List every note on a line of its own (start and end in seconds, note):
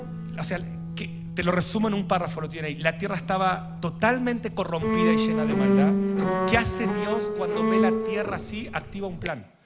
0.00 4.82 E3
4.82 5.50 A3
5.51 6.20 G3
6.22 6.87 F#3
6.87 7.55 G#3
7.55 8.24 A3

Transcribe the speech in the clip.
o sea, te lo resumo en un párrafo, lo tiene ahí. La tierra estaba totalmente corrompida y llena de maldad. ¿Qué hace Dios cuando ve la tierra así? Activa un plan,